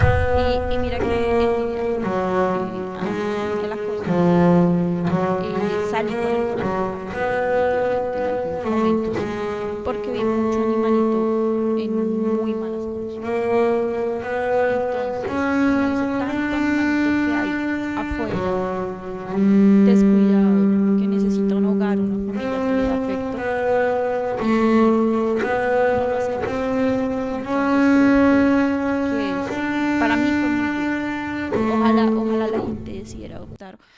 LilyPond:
\new Staff \with { instrumentName = "double bass" } { \time 4/4 \tempo 4 = 59 b4 ais4 fis4 gis4 | f4 fis8 gis8 ais8 fis8 b4~ | b8 a8 gis4 a2~ | a4 ais4 b4 cis'4 |
d'2 fis4 g4~ | g2 c'4 b4 | a4 b4 c'4 cis'4~ | cis'4 d'2 a4 | }